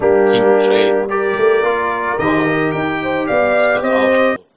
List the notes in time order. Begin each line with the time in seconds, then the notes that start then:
0.00 G3 A#3 D4 G4
1.09 G4 A#4 D5
1.36 A3
1.62 A#3 F4
2.18 D#3 G4 D#5
2.71 D#4 G5
3.02 C5
3.26 B3 D5 F5
3.81 C4 C5 D#5